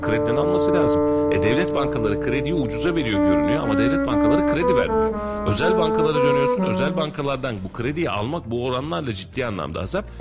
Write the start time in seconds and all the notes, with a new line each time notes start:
0.00 D3
3.11 D4
3.60 C#4
4.08 D4
4.59 B3
4.87 A3
5.10 G#3
5.59 A3
6.11 B3
6.56 F#3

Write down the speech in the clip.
Krediden alması lazım. E devlet bankaları krediyi ucuza veriyor görünüyor ama devlet bankaları kredi vermiyor. Özel bankalara dönüyorsun. Özel bankalardan bu krediyi almak bu oranlarla ciddi anlamda azap.